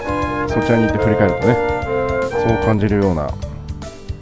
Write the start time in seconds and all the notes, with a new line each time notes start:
0.00 D4 F4 B4 G#5
0.27 A#4
0.49 D#4 G5
0.94 A3 C5 F5
1.39 A#3 D4 A#4
1.84 A3 C4 C5
2.30 A#3 D4 A#4 G5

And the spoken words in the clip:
そちらに行って振り返るとねそう感じるような